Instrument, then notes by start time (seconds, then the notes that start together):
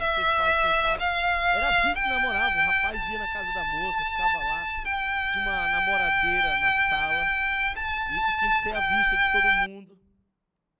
violin
0.00 E5
0.99 F5
1.94 G5
2.93 A5
4.84 G5
7.75 A5
8.74 G5